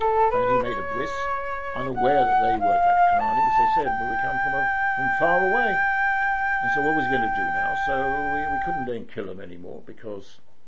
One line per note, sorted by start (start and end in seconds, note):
0.00 0.30 A4
0.30 0.62 B4
0.63 1.91 C#5
1.94 2.57 F#5
2.59 3.19 F5
3.19 3.82 A5
3.84 8.89 G5